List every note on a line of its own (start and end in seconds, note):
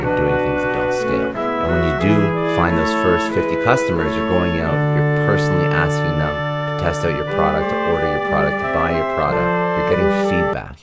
0.00 0.68 B2
0.00 0.99 D4
0.00 1.34 F#4
0.00 1.33 B4
0.68 0.99 B3
0.99 1.32 A3
0.99 1.34 C#4
1.33 1.66 G#3
1.33 1.99 B3
1.33 1.68 E4
1.33 2.32 E5
1.67 1.99 F#3
1.67 1.99 F#4
1.99 2.65 E3
1.99 4.66 E4
1.99 2.64 G#4
2.33 2.66 D5
2.64 3.29 A3
2.64 3.30 A4
2.64 3.32 C#5
3.29 3.95 G#3
3.29 3.96 B4
3.96 4.64 A3
3.96 7.26 A4
3.96 4.62 C#5
4.65 7.30 D3
4.65 7.26 F#4
4.65 8.60 D5
7.26 7.63 G3
7.26 9.24 G4
7.26 7.59 B4
7.60 7.93 A3
7.60 7.93 C5
7.93 8.25 B3
7.93 8.92 D5
8.25 8.58 G3
8.60 9.26 C4
8.60 9.27 E5
8.93 9.91 C5
9.27 9.90 F3
9.27 9.94 A4
9.27 10.53 D5
9.90 10.53 G3
9.90 10.53 G4
9.90 10.23 B4
10.23 10.53 A4